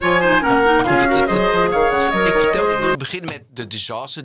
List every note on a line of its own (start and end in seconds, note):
0.01 0.43 F3
0.01 0.22 F4
0.01 0.21 C#5
0.01 0.43 G#5
0.21 0.41 D#4
0.21 0.41 C5
0.41 0.86 A#3
0.41 0.62 C#4
0.41 0.84 A#4
0.41 0.84 F#5
0.64 0.85 D#4
0.84 1.29 C#4
0.84 1.06 F4
0.84 1.07 G#4
0.84 1.26 F5
1.06 1.27 F#4
1.06 1.27 A#4
1.26 1.51 F#3
1.26 2.12 G#4
1.26 1.69 C5
1.26 1.68 D#5
1.52 1.73 F3
1.70 1.90 D#3
1.70 2.55 C#5
1.70 1.90 F5
1.90 2.12 C#3
1.90 2.10 F#5
2.10 2.33 F#3
2.10 2.54 A#4
2.10 2.95 D#5
2.33 2.54 D#3
2.54 2.95 G#3
2.54 2.75 G#4
2.54 2.95 C5
2.78 2.95 F#4